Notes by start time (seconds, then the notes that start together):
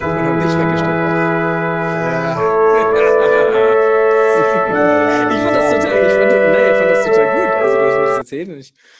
0.00 E3 E4 G#4 B4
2.34 A3 A4 C#5
2.92 B4 D5
3.52 A4 C#5 E5
4.69 D4 D5 F#5
5.29 E5
5.88 G3 B4
7.05 A3 A4 C#5
7.62 G4